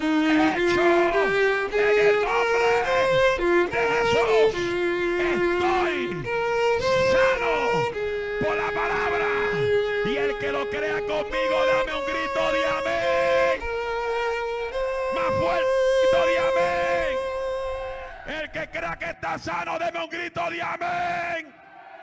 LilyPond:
\new Staff \with { instrumentName = "violin" } { \time 4/4 \tempo 4 = 106 dis'4 f'4 g'4 gis'4 | ais'4 c''4 f'8 ais'4 a'8 | f'2. ais'4 | c''4 ais'4 gis'2~ |
gis'1 | c''4 cis''2 c''4 | ais'2 c''2~ | c''1 | }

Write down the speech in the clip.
hecho en el nombre de Jesús. Estoy sano por la palabra. Y el que lo crea conmigo, dame un grito de amén. Más fuerte grito de amén. El que crea que está sano, deme un grito de amén.